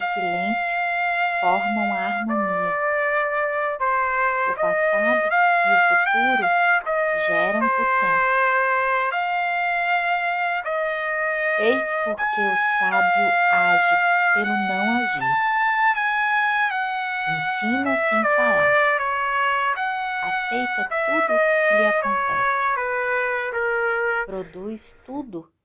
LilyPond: \new Staff \with { instrumentName = "trumpet" } { \time 4/4 \tempo 4 = 79 f''2. d''4~ | d''4 c''4 dis''4 f''4 | g''8 f''8 dis''4 c''2 | f''2 dis''2 |
gis''4 f''2 fis''4 | a''4 gis''4 fis''4. e''8 | d''4 cis''4 fis''4. e''8 | dis''4 cis''4 b'4 ais'4 | }